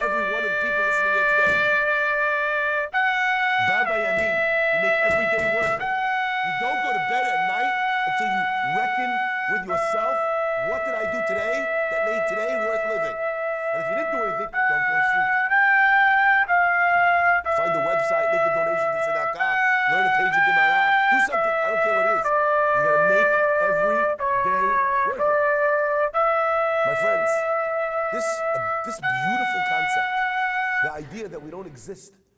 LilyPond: \new Staff \with { instrumentName = "trumpet" } { \time 4/4 \tempo 4 = 62 d''2. fis''4 | e''2 fis''2~ | fis''2 e''2~ | e''2. fis''4 |
g''4 f''4 e''2 | fis''4 g''4 e''4 d''4~ | d''4 cis''4 d''4 e''4~ | e''2 fis''2 | }